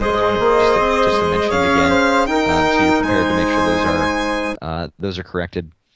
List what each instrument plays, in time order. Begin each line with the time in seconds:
0.00 bassoon G#3, clarinet G#4, flute C5, violin D#5
0.39 bassoon A#3
0.78 bassoon C4
1.11 bassoon G#3
1.49 bassoon C#4, flute C#5, violin F5
1.89 flute C5
2.26 bassoon D#4, clarinet D#4, flute A#4, violin G5
3.02 bassoon G#3, flute C5, violin G#5